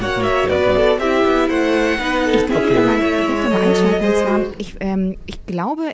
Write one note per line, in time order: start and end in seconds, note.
0.00 0.48 A#3
0.00 1.01 F#4
0.00 0.49 C#5
0.00 0.23 F#5
0.23 0.47 E5
0.48 0.98 B3
0.48 0.74 B4
0.48 0.99 D5
0.76 1.00 A4
0.98 1.23 C4
0.98 1.98 E4
0.98 1.48 G4
0.98 1.49 E5
1.25 1.49 B3
1.48 1.98 A3
1.48 1.98 C5
1.48 2.49 F#5
1.98 2.48 B3
1.98 2.48 D#4
1.98 2.24 B4
2.25 2.48 A4
2.48 2.74 C#4
2.48 3.49 E4
2.48 2.98 G#4
2.48 3.49 E5
2.74 2.99 B3
2.99 3.25 A3
2.99 3.99 C#5
3.25 3.50 G#3
3.49 4.00 F#3
3.49 4.00 A4
3.49 4.49 D#5
4.00 4.50 G#3
4.00 4.25 G#4
4.00 4.51 C5
4.26 4.51 F#4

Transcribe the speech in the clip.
mich nicht, die Antwort. Ich darf, okay. da mal, ich darf da mal einschalten und zwar, ich, ähm, ich glaube,